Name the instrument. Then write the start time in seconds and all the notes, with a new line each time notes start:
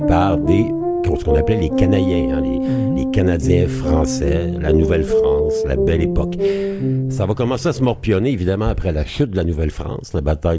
tuba
0.00 D4
0.44 E4
0.81 F4
1.27 A#3
1.69 C4
3.42 C3
3.83 C4
4.21 F3
4.65 G3
5.07 A3
5.75 G3
5.96 F3
6.38 G3
6.79 C3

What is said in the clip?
par des ce qu'on appelait les Canadiens, hein, les, les Canadiens français, la Nouvelle-France, la belle époque. Ça va commencer à se morpionner, évidemment, après la chute de la Nouvelle-France, la bataille